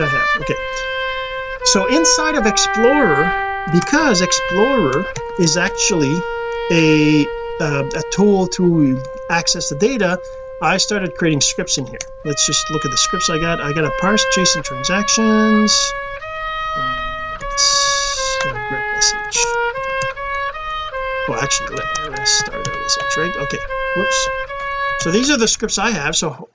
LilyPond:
\new Staff \with { instrumentName = "oboe" } { \time 4/4 \tempo 4 = 76 d''8 c''4. b'4 g'4~ | g'4 c''4. ais'4.~ | ais'2. c''4~ | c''2.~ c''8 dis''8~ |
dis''4. c''4 cis''4.~ | cis''8 dis''4. cis''4 c''8 gis'8~ | gis'8 ais'8 c''8 cis''8 dis''8 c''8 cis''8 dis''8 | gis'8 cis''4. c''4 cis''4 | }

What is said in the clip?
I have. Okay. So inside of explorer because explorer is actually a uh, a tool to access the data I started creating scripts in here. Let's just look at the scripts I got. I got a parse JSON transactions. Uh, yes uh, grep sh well actually let, let's start out as h right? Okay whoops. So these are the scripts I have so